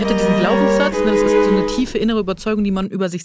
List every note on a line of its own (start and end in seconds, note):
0.00 0.90 G3
0.00 0.90 A#3
0.00 0.91 A#4
0.00 0.48 D#5
0.48 0.92 C#5
0.91 1.84 G#3
0.91 1.81 D#4
0.91 1.80 G#4
0.91 1.81 B4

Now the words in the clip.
hatte diesen Glaubenssatz, ne, das ist so eine tiefe innere Überzeugung, die man über sich